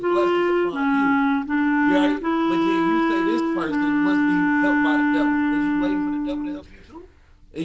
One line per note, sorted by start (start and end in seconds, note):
0.00 0.72 F4
0.72 1.45 C#4
1.45 2.19 D4
2.21 3.67 E4
3.67 6.60 D4